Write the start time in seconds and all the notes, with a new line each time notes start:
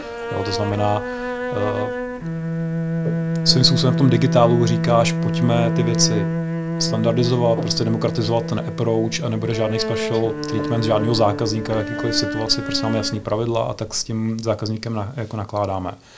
0.00 A#3
0.74 B3
2.21 E3
9.52 A3
10.24 D3
11.74 D4
12.47 C#4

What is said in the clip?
Jo, to znamená, uh, svým způsobem v tom digitálu říkáš, pojďme ty věci standardizovat, prostě demokratizovat ten approach a nebude žádný special treatment žádného zákazníka jakýkoliv situaci, prostě máme jasný pravidla a tak s tím zákazníkem na, jako nakládáme.